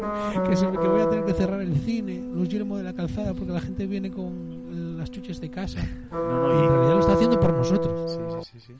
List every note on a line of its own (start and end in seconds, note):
0.00 0.33 G#3
0.33 0.71 F#3
0.73 1.50 E3
1.50 6.11 B3
6.11 8.42 E3